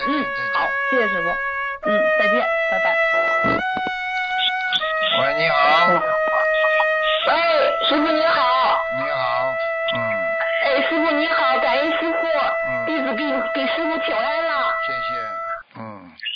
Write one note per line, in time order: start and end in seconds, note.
0.00 1.80 C#5
1.82 2.40 D#5
2.40 3.57 E5
3.57 4.77 F#5
4.79 5.09 D#5
5.10 6.00 E5
6.00 7.20 D#5
7.20 15.60 E5